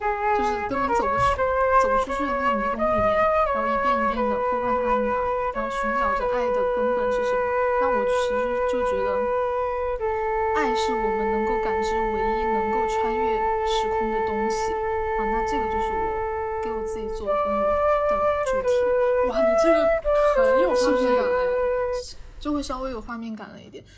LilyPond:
\new Staff \with { instrumentName = "flute" } { \time 4/4 \tempo 4 = 87 gis'4 cis''16 ais'16 cis''8 c''4 cis''4 | dis''4 cis''4 b'2 | cis''4 b'2.~ | b'2~ b'8 a'4.~ |
a'1~ | a'1~ | a'4 d''4.~ d''16 c''16 b'4 | e''4 d''8 c''8 b'2 | }